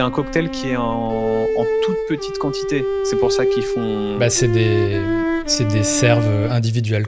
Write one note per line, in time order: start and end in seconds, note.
0.00 1.09 C4
1.09 2.17 A4
2.17 4.35 G4
4.35 4.90 F4
4.91 5.44 E4
5.44 6.54 D4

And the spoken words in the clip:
un cocktail qui est en, en toute petite quantité. C'est pour ça qu'ils font. Bah, c'est des c'est des serves individuelles